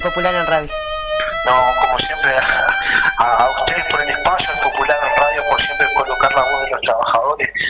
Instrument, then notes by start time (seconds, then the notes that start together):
violin
0.00 E5
0.69 D#5
1.30 E5
1.96 G5
3.22 F#5
4.41 G5
4.71 A5
5.38 G5
6.05 F#5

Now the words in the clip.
Popular en Radio. No, como siempre, a, ustedes por el espacio, al Popular en Radio, por siempre colocar la voz de los trabajadores,